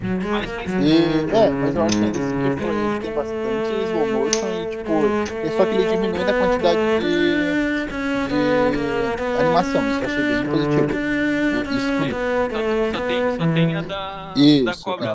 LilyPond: \new Staff \with { instrumentName = "cello" } { \time 4/4 \tempo 4 = 139 fis8 gis8 ais8 fis8 dis4 cis4 | gis,4 cis4 gis4 a4~ | a2.~ a16 gis8.~ | gis16 a2 b4 a8.~ |
a16 d'2 cis'4 b8.~ | b16 ais4 b4 cis'4 d'8.~ | d'16 d4 d'4.~ d'16 cis'4 | b4 a4 b4 e4 | }